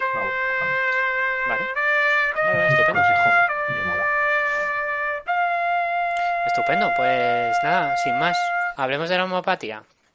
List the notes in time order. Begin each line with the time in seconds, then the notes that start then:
0.00 C5
1.75 D5
2.34 D#5
2.94 F5
3.48 D5
5.27 F5